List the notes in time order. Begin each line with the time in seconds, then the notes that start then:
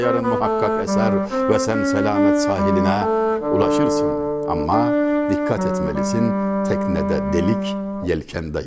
0.01 C4
0.22 B3
0.41 A3
0.85 G3
1.29 C4
1.68 C#4
2.12 D4
2.56 G3
2.99 A3
3.40 D3
4.70 D4
5.55 F#3
5.93 G3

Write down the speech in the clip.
yarın muhakkak eser ve sen selamet sahiline ulaşırsın. Ama dikkat etmelisin teknede delik, yelkende